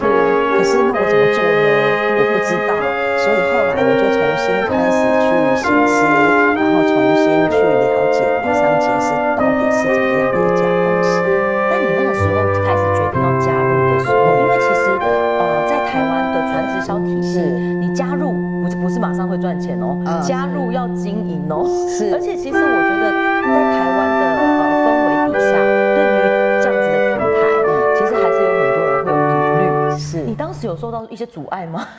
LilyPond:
<<
  \new Staff \with { instrumentName = "trumpet" } { \time 4/4 \tempo 4 = 64 cis''4 dis''2 f''4 | g''4 gis''4 f''4 g''4 | f''2 dis''4 d''4~ | d''2 c''4 f''4 |
g''2 a''2~ | a''1 | g''4 a''2 g''4~ | g''8 fis''8 e''8 d''8 e''4 d''4 | }
  \new Staff \with { instrumentName = "horn" } { \time 4/4 gis'8 g'8 c''2 cis''4~ | cis''4 c''4 ais'8 gis'8 g'4 | c''4 d''4. c''4.~ | c''4 b'4 g'4 c''4 |
d''4 c''2.~ | c''1~ | c''4 e''4 d''2~ | d''2 cis''4 a'4 | }
  \new Staff \with { instrumentName = "trombone" } { \time 4/4 cis'4 gis'2. | ais'4 dis'4 f'4 dis'4~ | dis'4 d'4 dis'8 g'8 gis'4 | g'4. f'8 e'4 f'4~ |
f'4 e'4 f'2~ | f'1 | g'2 fis'4 b'4~ | b'4 e'8 fis'8 g'4 fis'4 | }
  \new Staff \with { instrumentName = "tuba" } { \time 4/4 ais4 gis2 cis'4 | c'8 ais8 c'4 d'4 dis'4 | a4 b4 c'4 f4 | g4 g,4 c4 a4 |
ais4 c'4 f2~ | f2. f'4 | e'4 c'4 d'4 g4~ | g4 a2 d4 | }
>>